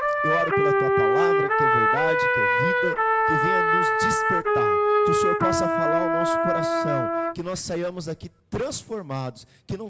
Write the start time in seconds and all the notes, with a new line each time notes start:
0.00 D5
0.51 G4
1.49 A4
1.95 B4
2.96 A4
4.45 G#4
5.41 E4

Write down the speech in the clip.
Eu oro pela tua palavra, que é verdade, que é vida, que venha nos despertar, que o Senhor possa falar ao nosso coração, que nós saiamos daqui transformados, que não